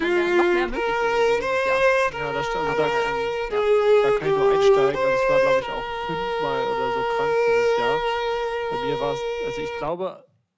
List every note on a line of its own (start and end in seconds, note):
0.00 0.68 F4
0.73 1.40 A#4
1.40 2.11 C5
2.11 3.50 A#4
3.50 4.20 G#4
4.23 4.93 G4
4.93 5.61 C5
5.61 9.85 A#4